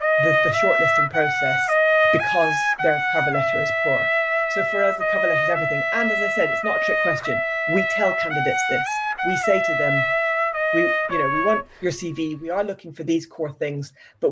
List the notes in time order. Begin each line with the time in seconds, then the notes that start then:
0.00 D#5
0.53 E5
1.13 F#5
1.68 D#5
2.19 G#5
2.78 F#5
3.33 E5
5.00 D#5
5.55 E5
6.63 D#5
7.23 E5
8.30 F#5
8.86 G#5
9.18 F#5
9.43 E5
10.53 D#5
11.09 C#5